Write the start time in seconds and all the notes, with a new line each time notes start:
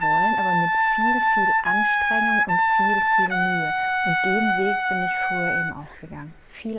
0.00 A5
1.64 G#5
2.47 A5
3.30 F#5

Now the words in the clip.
wollen, aber mit viel, viel Anstrengung und viel, viel Mühe. Und den Weg bin ich früher eben auch gegangen. Viel